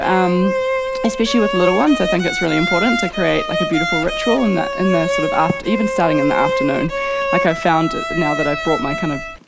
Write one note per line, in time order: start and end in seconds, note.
0.01 1.24 C5
1.24 1.86 C#5
1.86 2.17 D#5
2.19 2.47 F#5
2.47 3.10 F5
3.12 3.73 D#5
3.73 4.04 F5
4.08 4.38 D#5
4.38 5.62 C#5
5.63 6.88 C5
6.89 7.48 C#5
7.48 9.35 E5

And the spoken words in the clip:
Um, Especially with little ones, I think it's really important to create like a beautiful ritual in the in the sort of after, even starting in the afternoon. Like I've found now that I've brought my kind of,